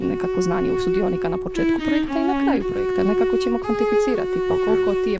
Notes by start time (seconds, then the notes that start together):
0.00 F#4
1.55 E4
1.80 D#4
2.08 C#4
2.60 F#4
3.63 G#4
4.14 F#4